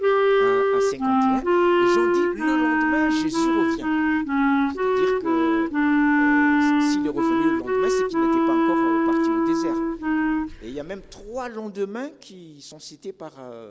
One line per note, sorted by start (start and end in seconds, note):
0.00 0.95 G4
0.96 1.42 C4
1.42 2.36 F4
2.36 3.30 D#4
3.30 3.77 E4
3.79 4.24 D#4
4.24 4.72 C#4
4.74 5.21 F#4
5.21 5.69 E4
5.70 7.13 D4
7.13 7.61 E4
7.63 8.10 F#4
8.10 9.98 E4
9.98 10.46 D#4